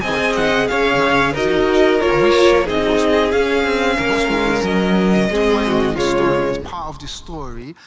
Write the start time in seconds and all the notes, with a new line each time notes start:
0.00 C4 G#4 D#5 G#5
0.36 F#5
0.67 C#4 C#5 F5
1.32 D#4 F#4 A#4 D#5
2.00 A#3 F4 C#5
2.64 C4 D#4 G#4 D#5
3.31 C#4 F5
3.64 C4
3.97 A#3 A#4
4.28 G#3
4.63 F#3 D#5
5.30 G#3 C4 G#4
5.67 F#4
5.95 C#3 G#3 F4 C#5